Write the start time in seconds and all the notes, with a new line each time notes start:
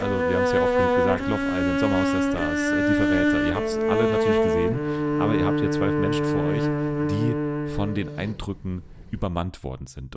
0.00 B3
1.19 C#4
2.38 D4
3.54 A3
4.72 D3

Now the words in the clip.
Also wir haben es ja oft genug gesagt, Love Island, Sommerhaus der Stars, äh, Die Verräter. Ihr habt es alle natürlich gesehen, aber ihr habt hier zwei Menschen vor euch, die von den Eindrücken übermannt worden sind.